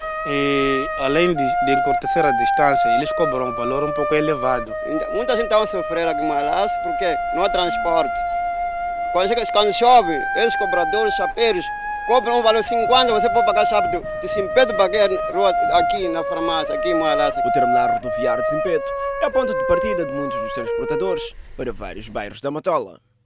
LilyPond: \new Staff \with { instrumentName = "flute" } { \time 4/4 \tempo 4 = 90 dis''2 f''4 g''4 | f''8 dis''8 d''2 dis''4~ | dis''4 f''2.~ | f''2. g''4~ |
g''4 gis''2 f''4~ | f''4 dis''2 f''4 | cis''4 dis''4 f''4 dis''4 | cis''4 c''4 cis''4 ais'4 | }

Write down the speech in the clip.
E, além de, de encurtar a distância, eles cobram um valor um pouco elevado. Muita gente está a sofrer aqui em Malas porque não há transporte. Quando, quando chove, esses cobradores, chapeiros, cobram um valor 50, você pode pagar chave de, de Simpeto para aqui na farmácia, aqui em Malassa. O terminal rodoviário de Simpeto é o ponto de partida de muitos dos transportadores para vários bairros da Matola.